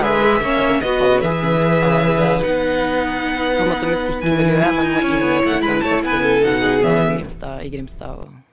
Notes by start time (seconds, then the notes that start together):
0.00 G#3 G#4 B4 E5
0.41 A#3 C#4 C#5
0.80 B3 F#4 B4 D#5
1.21 E3 G#4 E5
2.41 B3 D#4 F#5
4.21 E3 E4 G#5
4.64 E4
4.82 D#4
5.01 C#4 C#5
5.21 B3
5.44 A3 F#5
5.61 G#3 B4 B5
5.80 A3 C#5 A5
6.03 B3 B4 G#5
6.22 A4
6.41 B2 D#4 F#5
6.60 G#4
6.80 E3 B3 E5